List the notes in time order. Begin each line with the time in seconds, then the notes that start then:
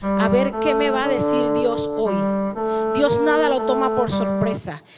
0.02 G3
0.51 A3
1.02 D3
2.04 G3
2.54 A3
3.04 A#3
3.56 A3
4.09 G3